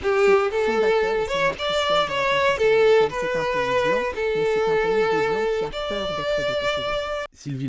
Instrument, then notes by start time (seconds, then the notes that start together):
violin
0.02 G4
0.51 A4
1.27 C#5
1.58 D5
2.08 C#5
2.57 A4
3.09 B4
4.15 A4
5.72 D5